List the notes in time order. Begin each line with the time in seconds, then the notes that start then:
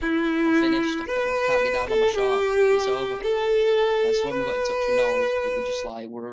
0.01 E4
1.07 B4
1.88 A4
2.14 G4
3.22 A4
4.30 B4